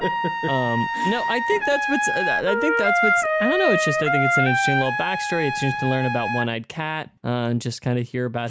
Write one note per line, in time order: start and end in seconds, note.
0.00 1.60 A#5
1.60 2.41 G#5
2.45 2.83 A#4
2.83 3.22 F5
3.22 4.03 D#5
4.05 4.45 F5
4.46 4.84 G5
4.84 6.46 G#5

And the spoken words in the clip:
Um, no, I think that's what's. Uh, I think that's what's. I don't know. It's just I think it's an interesting little backstory. It's interesting to learn about One Eyed Cat uh, and just kind of hear about